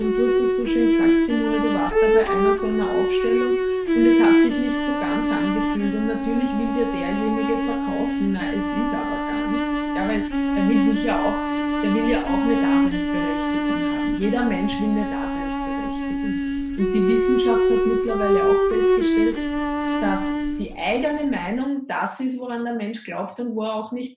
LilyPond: \new Staff \with { instrumentName = "viola" } { \time 4/4 \tempo 4 = 93 fis'4 e'4 d'4 a'8 g'8 | fis'2 e'4 d'4~ | d'4 cis'2.~ | cis'4 d'2. |
cis'4 d'2 cis'4 | d'2 cis'2~ | cis'2 fis'2 | g'4 fis'8 e'8 d'2 | }